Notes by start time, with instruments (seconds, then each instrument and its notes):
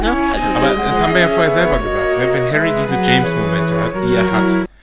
0.00 cello C#4, viola E4, oboe C#5, flute G#5
0.35 cello C4, viola D#4, oboe D#5
0.72 cello G#3, viola G#4, flute F#5
1.09 cello C#4, flute E5
1.44 cello B3, oboe C#5
1.79 cello A#3, viola F#4, flute D#5
2.51 cello G#3, viola G#4, oboe B4, flute E5
2.88 cello F#3, flute F#5
3.21 cello E3, flute C#5
3.93 cello F#3, viola F#4, oboe A#4
4.31 viola E4